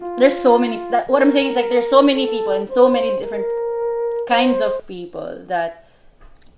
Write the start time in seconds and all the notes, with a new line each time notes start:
0.00 F4
1.08 A#4
2.13 A4
2.69 C5
3.22 A#4
4.29 C5